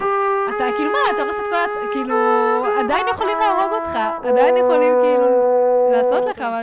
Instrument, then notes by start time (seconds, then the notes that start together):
trombone
0.00 G4
0.50 G#4
2.08 A4
2.63 G#4
2.91 F#4
3.18 E4
4.22 B3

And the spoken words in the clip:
אתה כאילו, מה, אתה הורס את כל הצ... כאילו, עדיין יכולים להרוג אותך, עדיין יכולים כאילו לעשות לך נכון.